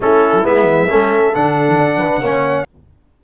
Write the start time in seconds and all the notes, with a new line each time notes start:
0.00 A3 C#4 E4 A4
0.43 G#3 B3 E5
0.89 A3 C#4 A4
1.34 D3 D4 F#5
1.77 D4
1.98 B4
2.20 A#3 C#4 C#5